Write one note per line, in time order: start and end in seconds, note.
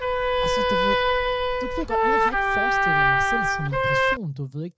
0.00 1.83 B4
1.89 2.31 A4
2.31 3.69 G4
3.72 4.17 C5